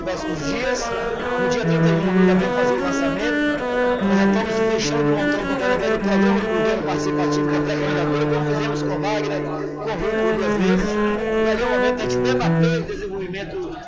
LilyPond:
\new Staff \with { instrumentName = "cello" } { \time 4/4 \tempo 4 = 150 e'8 dis'8 cis'8 b8 ais4 b4 | e4 fis4 b4 cis'4 | d'4 b4 g4 a4 | d4 d'8 cis'8 b8 a8 g4 |
a4 d2.~ | d1~ | d4 a4 gis8 fis8 gis4 | a4 b4 b,4 e4 | }